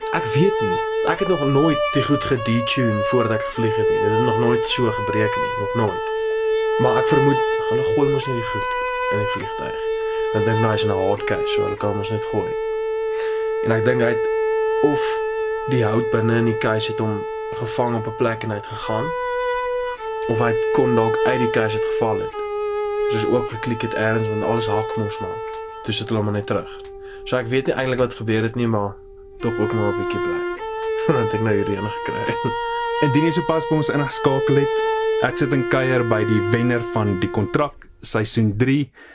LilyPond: \new Staff \with { instrumentName = "violin" } { \time 4/4 \tempo 4 = 51 a'4 d''4 cis''4 a'4 | b'4 a'2 b'4 | a'4. gis'8 a'2~ | a'1 |
b'4 a'2 gis'4 | a'2 g'2~ | g'4 f'4 a'4 ais'4~ | ais'4 a'4 f'2 | }